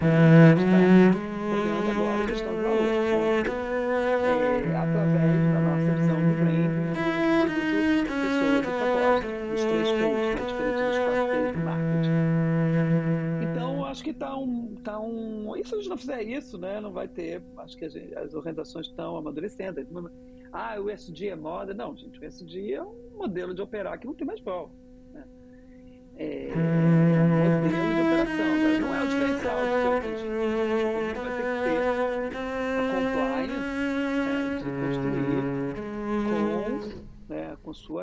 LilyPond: \new Staff \with { instrumentName = "cello" } { \time 4/4 \tempo 4 = 52 e8 fis8 gis4 a4 b4 | e2 e'8 dis'8 cis'8 b8 | a4 b4 e2 | b1~ |
b1~ | b2. e4 | e'8 dis'8 cis'8 b8 a4 b4 | c'4 cis'4 cis4 gis4 | }